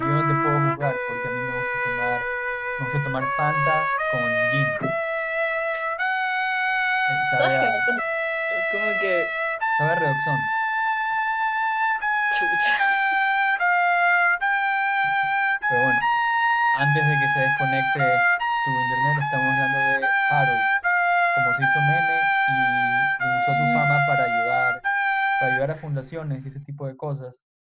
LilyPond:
\new Staff \with { instrumentName = "trumpet" } { \time 4/4 \tempo 4 = 75 e'4 b'2. | cis''4 dis''4 e''4. fis''8~ | fis''2 e''2 | a''2. gis''4 |
g''4 f''4 g''4. gis''8 | ais''4 gis''4 g''8 f''8 ais''4 | gis''4 g''4 f''4 g''4~ | g''4 f''2 g''4 | }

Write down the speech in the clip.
Yo no te puedo juzgar porque a mí me gusta tomar, me gusta tomar Fanta con gin. Eh, sabe ¿Sabes a, que no sé? Como que, sabe a Redoxón. chucha. Pero bueno, antes de que se desconecte tu internet, estamos hablando de Harold, como se hizo meme y, y usó su fama para ayudar, para ayudar a fundaciones y ese tipo de cosas.